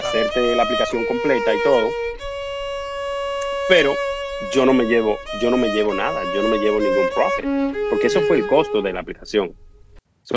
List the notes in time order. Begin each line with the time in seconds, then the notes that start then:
0.00 D5
0.30 D#5
0.92 A#4
2.19 C#5
5.26 D#5
5.89 C#5
6.79 C5
7.10 C#5
7.42 C#4
7.73 G#4